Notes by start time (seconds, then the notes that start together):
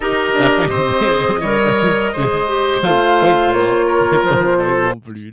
0.00 D#4 G4 A#4 D#5
0.33 D4
0.69 C4 C5
1.04 G#4
1.40 G3 A#4 C#5
2.12 G#3 G#4 C5
2.47 G4
2.82 A3 F4 F5
3.52 A#3 C#5
3.86 A#4
4.22 F3 C5
4.59 A4